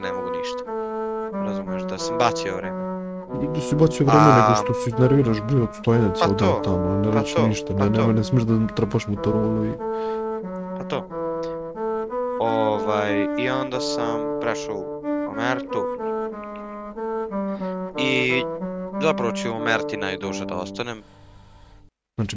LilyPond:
\new Staff \with { instrumentName = "bassoon" } { \time 4/4 \tempo 4 = 92 b4 a4 g8 fis8 e4 | fis4 b,2 b8 a8 | gis4 a4 d2 | fis4 gis4 e4 a4 |
fis4 e4 a8 b8 cis'8 a8 | d'4 d2 d'8 cis'8 | b8 a8 gis4 a8 g8 fis8 d8 | e8 fis8 g4 d4 g,4 | }